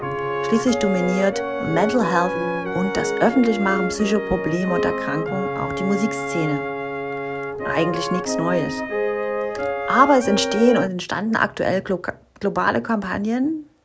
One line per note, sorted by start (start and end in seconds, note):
0.00 0.68 C#3
0.00 0.66 F4
0.00 0.66 G#4
0.00 0.66 C#5
0.66 0.98 C#4
0.66 1.30 G#4
0.66 1.97 C#5
0.66 1.32 F5
0.98 1.31 B3
1.30 1.65 A#3
1.30 4.60 C#4
1.30 1.99 F#5
1.67 1.98 G#3
1.97 2.31 F#3
1.97 2.62 B4
1.97 2.66 G#5
2.34 2.63 F3
2.62 2.96 F#3
2.62 3.28 A#4
2.62 3.29 F#5
2.96 3.29 G#3
3.29 3.65 A#3
3.29 3.95 F4
3.29 3.95 F5
3.65 3.97 G#3
3.97 4.62 F#3
3.97 4.58 A#4
3.97 5.25 D#5
4.58 5.27 G#3
4.58 8.87 G#4
4.64 5.28 C4
5.25 7.58 C#3
5.25 7.59 C#4
5.25 7.56 F5
7.58 8.24 C#4
7.58 8.23 F4
7.58 7.92 D#5
7.92 8.25 C#5
8.23 8.89 C4
8.23 8.89 D#4
8.23 9.58 D#5
8.89 9.55 G#3
8.89 10.21 G#4
8.89 9.54 C5
9.54 10.24 C#4
9.54 10.85 C#5
9.54 10.21 F5
10.21 10.55 C4
10.21 10.87 A#4
10.21 10.87 G5
10.55 10.87 A#3